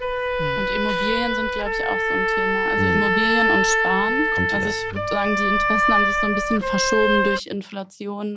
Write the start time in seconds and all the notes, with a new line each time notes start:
0.00 B4
1.64 A4
4.95 D5
6.61 C5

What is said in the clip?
Hm. Und Immobilien sind, glaube ich, auch so ein Thema. Also mhm. Immobilien und Sparen. Kommt also ich würde sagen, die Interessen haben sich so ein bisschen verschoben durch Inflation